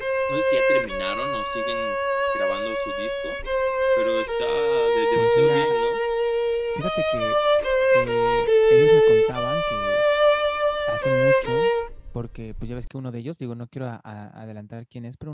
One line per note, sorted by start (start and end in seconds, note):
0.00 0.85 C5
0.88 3.42 C#5
3.45 4.27 C5
4.27 6.80 A#4
6.80 7.19 D#5
7.19 7.61 D5
7.64 8.06 C5
8.06 8.46 A#4
8.46 9.31 A4
9.34 11.02 D5
11.02 11.44 C5
11.45 11.87 A#4